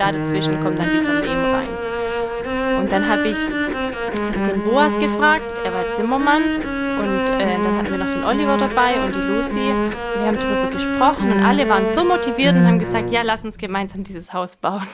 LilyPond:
\new Staff \with { instrumentName = "cello" } { \time 4/4 \tempo 4 = 145 dis2 dis'8 d'8 c'4 | ais2 c'4 d'4 | dis'8 d'8 c'8 ais8 gis8 g8 gis4~ | gis4 ais2 dis'4 |
cis'4 c'4 gis4 cis'4 | gis4 ais8 c'8 cis'4 gis4 | ais4 c'4 cis'4 g4 | a4 ais4 f4 ais,4 | }